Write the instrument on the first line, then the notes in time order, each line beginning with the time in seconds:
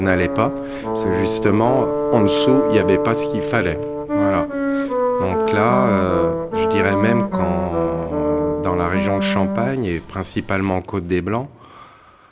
bassoon
0.00 C#3
0.81 A2
1.62 D3
4.07 D4
4.48 C#4
4.87 B3
5.28 A3
5.66 G3
6.05 E3
6.50 A3
6.87 G3
7.30 F#3
7.69 E3
8.08 D3
8.91 G3